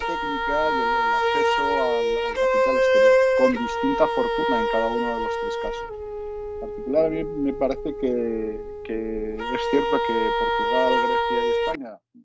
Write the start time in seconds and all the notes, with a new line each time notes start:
0.00 A#4
2.35 C5
3.55 A#4
5.89 G#4
9.39 A#4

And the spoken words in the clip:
técnica y el, acceso al, al, capital exterior, con distinta fortuna en cada uno de los tres casos particular, a mí me parece que, es cierto que Portugal, Grecia y España